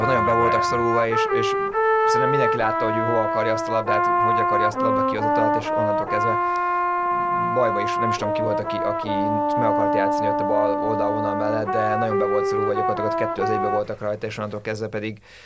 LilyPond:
\new Staff \with { instrumentName = "trombone" } { \time 4/4 \tempo 4 = 139 f'2~ f'8 a'8 g'4 | a'2 e'2~ | e'4 f'2 c'4 | d'4 dis'4 f'2~ |
f'2. dis'4 | e'4 d'2.~ | d'2. fis'4 | g'4. fis'8 e'4 fis'4 | }